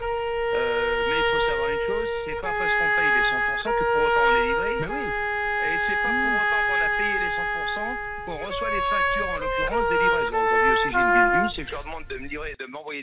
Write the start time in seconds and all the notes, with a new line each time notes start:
0.00 A#4
2.43 G#4
3.65 A#4
4.88 G#4
8.49 C#5
9.40 C5
9.71 A#4
10.32 A4
10.92 F4